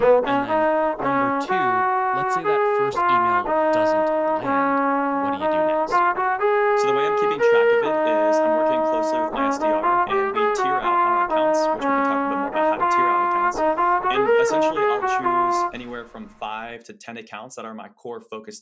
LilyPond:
\new Staff \with { instrumentName = "trombone" } { \time 4/4 \tempo 4 = 122 b8 cis'8 dis'4 cis'4 fis'4~ | fis'4 gis'4 f'4 dis'4~ | dis'4 cis'2 dis'4 | f'8 fis'8 gis'2 ais'4 |
dis'2. cis'8 dis'8 | f'8 g'8 gis'8 fis'8 f'4 dis'4 | cis'4. dis'8 f'4. dis'8 | f'8 fis'16 gis'16 ais'8 dis'8 gis'8 fis'8 f'4 | }